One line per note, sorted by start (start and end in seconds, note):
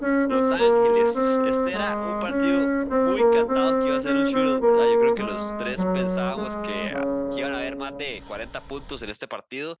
0.00 0.28 C#4
0.28 0.57 C4
0.58 1.13 A#3
1.13 1.71 C4
1.73 2.27 G#3
2.27 2.85 C#4
2.89 3.17 C4
3.17 3.46 A#3
3.47 4.03 C4
4.03 4.31 C#4
4.31 4.60 C4
4.60 5.16 A#3
5.16 5.74 G#3
5.77 6.34 F#3
6.35 6.89 G#3
6.89 8.05 C#3